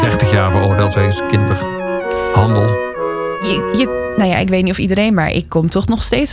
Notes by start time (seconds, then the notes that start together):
0.00 D#4 G#4 C5 G#5
0.20 F#4 F#5
0.44 C#4 F4 C#5 G#5
0.67 C4 D#4 D#5
0.90 G#3 G#4 C5
1.12 C#4 F4 C#5
1.59 F#3 F#4 A#5
1.79 F4 G#5
2.00 A#3 F#4 F#5
2.48 B3 D#5
2.69 B4
2.93 E3 G#4 C#5
3.39 F#3 F#4 A#4
3.81 B2 B4 D#5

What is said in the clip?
30 jaar veroordeeld wegens kinderhandel. Je, je, nou ja, ik weet niet of iedereen, maar ik kom toch nog steeds